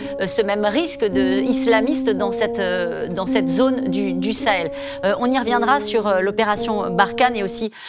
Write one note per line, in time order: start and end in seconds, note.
0.00 1.09 C#4
1.12 2.17 C4
2.17 3.25 A#3
3.25 4.34 C4
4.39 5.44 C#4
5.44 6.53 G#3
6.56 7.63 A#3